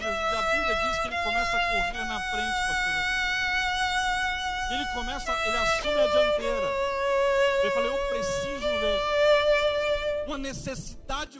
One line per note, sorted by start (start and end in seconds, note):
0.00 1.10 E5
1.10 1.93 F5
1.93 5.25 F#5
5.25 5.81 E5
5.83 6.39 D5
6.41 8.61 C#5
8.61 10.27 D5